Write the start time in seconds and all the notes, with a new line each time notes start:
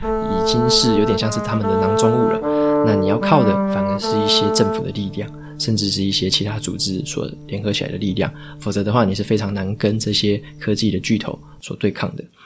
0.02 A3
1.20 G#3
1.61 A3
2.40 D3
3.19 G3
4.01 A3
4.80 D3